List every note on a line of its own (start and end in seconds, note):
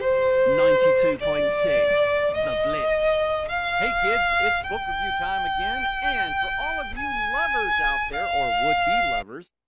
0.00 1.15 C5
1.20 2.33 D5
2.33 3.48 D#5
3.48 4.63 F5
4.63 6.94 G5
6.96 8.11 G#5
8.12 9.23 F5